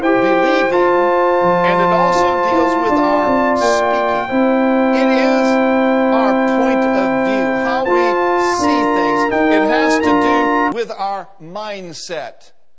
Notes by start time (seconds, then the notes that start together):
0.00 E4 G4 C5 G5
0.71 F4 A5
1.41 F3
2.14 F4
2.51 E4
2.88 D4 D5
3.26 C4
3.60 A#3 G5
4.27 C4 E4 C5
7.84 F4 A5
8.58 D4 A#4 A#5
9.30 D#4 G5
9.68 G#5
10.00 D4 F4 A#5